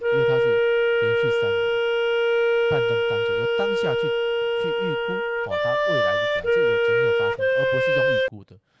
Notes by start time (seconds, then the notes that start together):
0.00 A#4
5.49 D5
6.43 A#4
7.38 C5